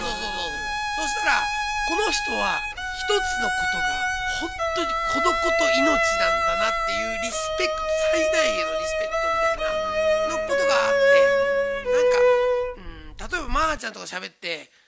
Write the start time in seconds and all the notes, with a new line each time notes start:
0.00 G#5
2.76 F#5
4.58 E5
7.31 D#5
9.11 E5
9.58 D#5
10.48 C#5
11.84 B4